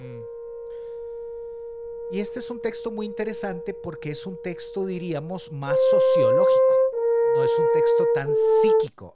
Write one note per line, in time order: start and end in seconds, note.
0.00 5.65 A#4
5.66 6.93 C5
6.93 8.22 A#4
8.24 8.87 A4